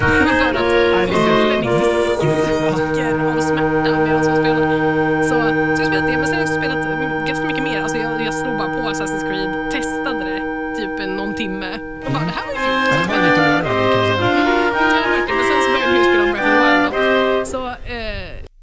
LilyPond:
<<
  \new Staff \with { instrumentName = "clarinet" } { \time 4/4 \tempo 4 = 110 ais'8 c''8 cis''4 dis''4 d''4 | dis''4 g''2.~ | g''1~ | g''1~ |
g''1~ | g''2. gis''4 | g''8 f''8 dis''4 f''4 g''8 gis''8 | ais''4 gis''4 g''8 f''8 dis''4 | }
  \new Staff \with { instrumentName = "oboe" } { \time 4/4 fis'8 gis'8 ais'4 c''4 ais'4~ | ais'1~ | ais'1~ | ais'1~ |
ais'1~ | ais'2. c''4 | d''4 c''4. ais'4. | c''2 d''4 c''4 | }
  \new Staff \with { instrumentName = "clarinet" } { \time 4/4 dis'4 f'4 fis'4 f'4 | dis'1~ | dis'1~ | dis'1~ |
dis'1~ | dis'1 | d'4 g'4 f'4 dis'8 f'8 | g'4 f'4 d'4 g'4 | }
  \new Staff \with { instrumentName = "double bass" } { \time 4/4 dis'4 ais4 a4 ais4 | dis1~ | dis1~ | dis1~ |
dis1~ | dis2 dis'4 c'4 | b4 c'4 d'4 dis'4 | e'4 f'4 b4 c'4 | }
>>